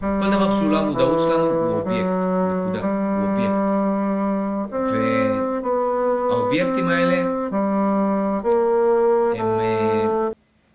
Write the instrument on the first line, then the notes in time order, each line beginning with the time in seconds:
bassoon
0.01 G3
0.92 E3
1.84 F#3
2.80 G3
4.70 C4
5.62 B3
6.58 C4
7.50 G3
8.42 A#3
9.37 A3